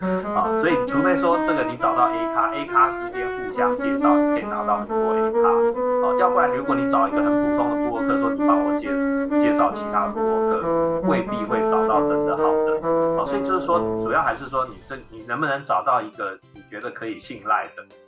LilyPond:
\new Staff \with { instrumentName = "bassoon" } { \time 4/4 \tempo 4 = 136 fis8 gis8 a8 b8 cis'4 dis'4 | e'2 f'4 fis'4 | b8 cis'8 d'4 gis4 a4 | ais4 b2 cis'4 |
d'2 cis'4 d'4 | cis'4 d'4 gis4 a4 | e4 fis8 gis8 a4 d4 | dis4 e4 cis4 a,4 | }